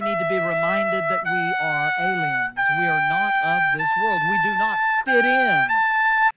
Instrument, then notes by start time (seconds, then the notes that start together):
trumpet
0.00 E5
1.24 F#5
2.56 G5
3.78 A5
5.06 G5
5.68 A5